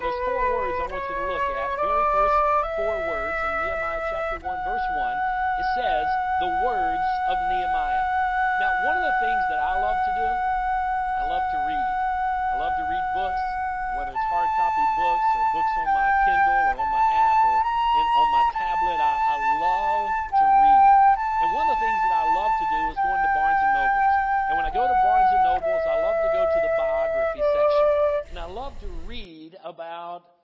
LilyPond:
\new Staff \with { instrumentName = "flute" } { \time 4/4 \tempo 4 = 68 b'4 cis''4 d''4 e''4~ | e''4 fis''2.~ | fis''1~ | fis''1 |
a''2 g''4 a''4 | ais''4 a''2 g''4 | a''2 g''2 | fis''4 e''2 d''4 | }